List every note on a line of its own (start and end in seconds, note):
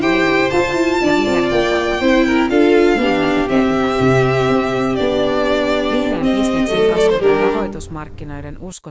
0.00 0.50 E4
0.00 0.51 G4
0.00 1.00 C5
0.00 0.49 G5
0.49 0.73 F4
0.49 2.01 F4
0.49 1.48 A5
0.73 0.98 E4
1.01 1.26 D4
1.01 2.00 D5
1.26 1.51 C4
1.49 2.00 A#3
1.49 2.48 G5
2.00 2.49 C4
2.00 2.49 E4
2.00 2.25 C5
2.25 2.50 A#4
2.49 2.96 D4
2.49 2.98 F4
2.49 3.00 A4
2.49 3.48 F5
2.96 3.46 B3
2.96 3.49 D4
2.96 6.71 G4
3.48 3.99 C4
3.48 4.98 C4
3.48 4.95 E5
3.99 4.48 C3
4.48 4.98 C4
4.95 6.20 B3
4.95 6.21 D4
4.95 6.19 D5
6.20 6.69 C4
6.20 6.67 C4
6.20 6.96 D#5
6.67 7.19 F#3
6.67 7.17 A3
6.67 7.19 A4
6.96 7.09 D5
7.09 7.21 C5
7.19 7.69 G3
7.19 7.72 D4
7.19 7.68 G4
7.19 7.71 A#4